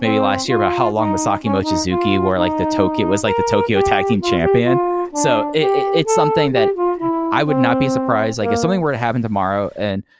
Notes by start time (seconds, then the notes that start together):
0.00 C4
0.45 F4
0.93 D#4
1.40 C#4
1.62 D#4
1.86 F4
2.33 D#4
3.23 A#4
3.70 G4
4.18 F4
4.40 G4
4.61 F4
5.10 D4
5.58 G4
6.03 A4
6.51 G4
6.73 F4
6.97 E4
7.43 C4
8.37 A#3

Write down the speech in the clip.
maybe last year about how long Masaaki Mochizuki were like the Tokyo was like the Tokyo Tag Team Champion. So it, it, it's something that I would not be surprised. Like if something were to happen tomorrow and